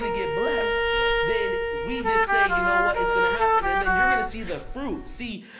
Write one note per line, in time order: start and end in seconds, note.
0.00 2.04 A#4
2.04 2.26 A4
2.27 2.48 G4
2.48 2.94 F4
2.94 3.39 A#4
3.39 3.62 A4
3.62 3.84 G4
3.84 4.29 F#4